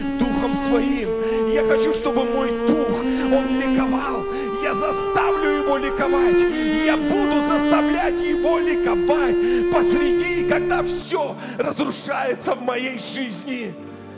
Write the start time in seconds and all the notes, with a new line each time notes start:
0.00 C#4
1.05 A3
2.01 A#3
3.00 C4
4.04 G4
6.04 F4
6.50 D#4
7.00 D4
8.00 F4